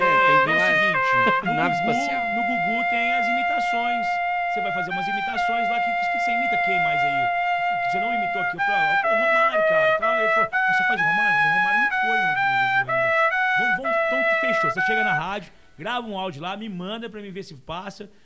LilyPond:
\new Staff \with { instrumentName = "trumpet" } { \time 4/4 \tempo 4 = 126 c''4 dis''4 c''4 f''4~ | f''1~ | f''2~ f''16 g''4 f''8.~ | f''1~ |
f''2 g''4 e''4 | dis''4 e''4 fis''4 gis''4~ | gis''4 fis''4 g''4 e''4 | fis''4 e''2 fis''4 | }